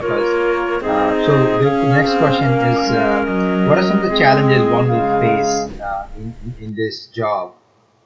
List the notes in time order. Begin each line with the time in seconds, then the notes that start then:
0.00 A#3 F4 A#4 C#5
0.80 C4 D#4 G#4 D#5
1.63 C#4 F5
2.05 C4
2.42 A#3 A#4
2.86 G#3
3.24 F#3 D#5
4.06 G#3 C4 G#4
4.87 C#3 G#3 F5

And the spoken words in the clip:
because. Uh, so the next question is, uh, what are some of the challenges one will face uh, in, in in this job,